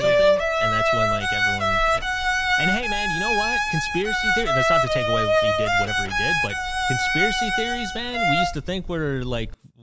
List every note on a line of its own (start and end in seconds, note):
0.00 0.39 D5
0.39 1.20 E5
1.20 1.59 F#5
1.59 2.00 E5
2.01 2.82 F#5
2.82 4.03 G#5
4.04 4.45 F#5
4.45 4.86 E5
4.86 5.66 D#5
5.66 5.86 F5
5.87 6.07 F#5
6.10 6.49 G#5
6.49 8.11 F#5
8.13 8.54 F5